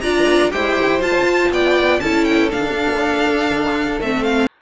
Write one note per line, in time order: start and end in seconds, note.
0.00 0.53 D4
0.00 0.50 F4
0.00 0.52 D5
0.00 0.50 A#5
0.50 1.00 E4
0.50 1.00 G4
0.50 1.52 C5
0.50 1.01 G5
1.00 1.50 F4
1.00 2.01 F4
1.00 1.51 A5
1.50 1.99 B3
1.50 2.01 D5
1.50 1.99 G5
1.99 2.52 C#4
1.99 2.49 E4
1.99 4.47 A4
1.99 2.24 A5
2.24 2.49 G5
2.49 3.98 D4
2.49 4.00 D4
2.49 4.00 F5
4.00 4.47 A3
4.00 4.47 C4
4.00 4.24 E5
4.24 4.47 F5